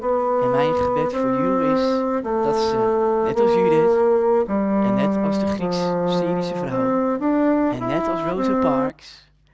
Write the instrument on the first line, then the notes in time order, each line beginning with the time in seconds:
bassoon
0.00 B3
1.12 C4
2.23 A3
3.34 A#3
4.47 G3
5.58 F3
6.69 C4
7.19 D4
7.79 E4
8.35 C4